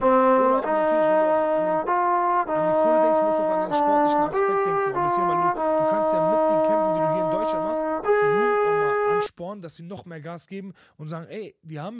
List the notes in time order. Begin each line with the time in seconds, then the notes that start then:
0.00 C4
0.63 D#4
1.86 F4
2.47 D#4
3.69 D4
4.33 G4
4.94 F4
5.56 D#4
8.04 G#4